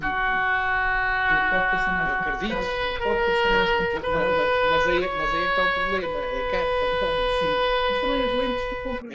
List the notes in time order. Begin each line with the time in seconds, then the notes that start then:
0.01 F#4
2.50 B4
3.00 A#4
4.03 B4
5.01 C#5
6.02 B4